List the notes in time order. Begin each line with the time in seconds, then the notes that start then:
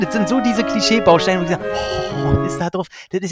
0.00 C4 D#4 D#5 G#5
0.29 F#5
0.54 C#4 E4 E5
0.79 G#4 C#5
1.06 F#3 A4 D#5
1.29 D#4 E5
1.45 F#5
1.59 G#3 G#4 C5 D#5
1.87 F#4
2.10 C#3 E4 G#4 C#5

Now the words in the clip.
Das sind so diese Klischeebausteine, wo ich sage: „Oh, das ist da drauf das ist